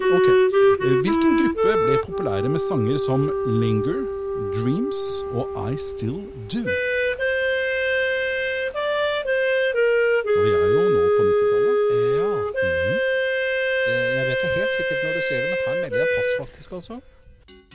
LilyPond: \new Staff \with { instrumentName = "clarinet" } { \time 4/4 \tempo 4 = 117 fis'4 g'8 fis'8 e'4 a'4 | g'1~ | g'1~ | g'4 b'4 c''2~ |
c''4 d''4 c''4 ais'4 | gis'1~ | gis'8 c''2.~ c''8~ | c''2. b'4 | }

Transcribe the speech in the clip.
Ok. Eh, Hvilken gruppe ble populære med sanger som Linger, Dreams og I Still Do? Og vi er jo nå på 90-tallet. Ja. det, jeg vet det helt sikkert når du ser det, men her melder jeg pass, faktisk, altså.